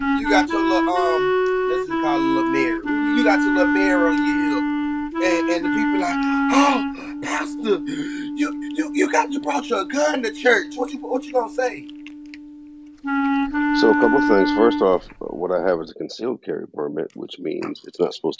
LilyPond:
\new Staff \with { instrumentName = "clarinet" } { \time 4/4 \tempo 4 = 129 cis'8 d'8 e'4 fis'2 | e'2 d'2~ | d'2. e'4 | d'4 cis'2 d'4~ |
d'1~ | d'1~ | d'1 | cis'4 d'2. | }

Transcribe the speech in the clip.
you got your little um, let's just call it a mirror. You got your little mirror on your hip, and, and the people like, oh, Pastor, you you you got you brought your gun to church. What you what you gonna say? So a couple of things. First off, what I have is a concealed carry permit, which means it's not supposed